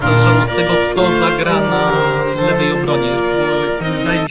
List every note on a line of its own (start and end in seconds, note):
0.00 0.48 A#2
0.00 0.48 D4
0.00 0.47 F4
0.00 0.47 A#4
0.47 0.96 A#3
0.47 1.41 F4
0.47 0.94 A#4
0.47 0.94 D5
0.95 1.46 A3
0.95 1.44 C5
0.95 1.43 F5
1.41 1.64 G3
1.41 2.36 G4
1.41 2.36 A#4
1.41 1.92 D5
1.64 1.88 F3
1.91 2.38 D#3
1.91 2.86 C5
2.36 2.84 F3
2.36 3.79 F4
2.36 2.84 A4
2.84 3.79 A#3
2.84 4.06 A#4
2.84 3.80 D5
3.79 4.27 C4
3.79 4.26 D#4
3.79 4.27 D#5
4.06 4.27 A4